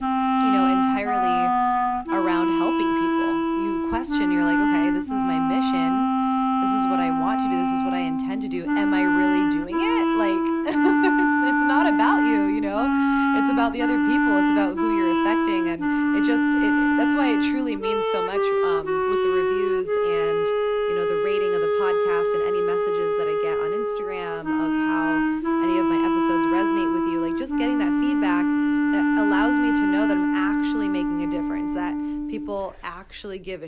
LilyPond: \new Staff \with { instrumentName = "clarinet" } { \time 4/4 \tempo 4 = 59 c'4 b4 e'2 | d'4 c'2.~ | c'8 d'4 e'4 d'4.~ | d'8 cis'4 d'4 e'4 d'8~ |
d'4. a'8 g'8 fis'4 gis'8~ | gis'1 | dis'4 e'2 d'4~ | d'1 | }